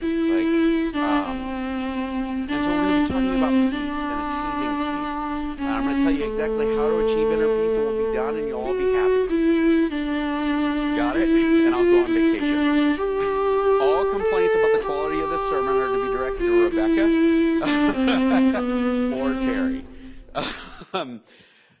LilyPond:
\new Staff \with { instrumentName = "viola" } { \time 4/4 \tempo 4 = 97 e'4. d'8 c'2 | d'4 c'4 d'2~ | d'4 cis'4 a2~ | a2 fis'4 e'4 |
d'2 e'4 f'8 e'8 | d'4 g'2 a'4 | g'2~ g'8 f'8 e'4~ | e'8 d'8 c'4 b4 c'4 | }